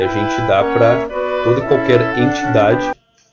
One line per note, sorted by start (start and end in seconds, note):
0.00 0.54 E4
0.00 0.53 B4
0.00 0.53 G5
0.53 1.10 A#3
0.53 1.07 C#4
0.53 1.07 C#5
0.53 0.81 F#5
0.81 1.07 E5
1.08 1.62 B3
1.08 1.63 F#4
1.08 1.59 B4
1.08 1.61 D5
1.59 2.16 C#4
1.59 2.16 E4
1.59 2.65 A4
1.59 2.11 E5
2.11 2.93 D4
2.11 2.41 D4
2.11 2.64 F#5
2.41 2.68 C#4
2.67 2.93 B3
2.67 2.93 G4
2.67 2.93 G5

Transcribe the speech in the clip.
a gente dá para toda e qualquer entidade